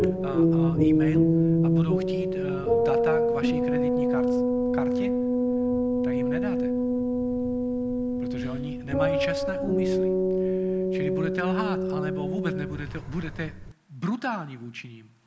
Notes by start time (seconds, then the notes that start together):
0.00 F#3
0.34 E3
0.76 D#3
1.12 E3
1.87 F#3
2.65 A#3
3.41 B3
8.92 C#4
9.66 F#3